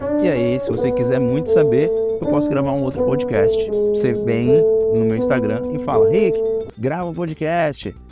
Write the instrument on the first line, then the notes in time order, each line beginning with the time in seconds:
tuba
0.00 D4
0.34 C#4
0.77 B3
1.46 A3
2.24 D4
2.57 C#4
2.96 B3
3.33 A3
3.67 G#3
4.45 A3
5.16 B3
5.92 A3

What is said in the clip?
E aí, se você quiser muito saber, eu posso gravar um outro podcast. Você vem no meu Instagram e fala, Rick, grava um podcast,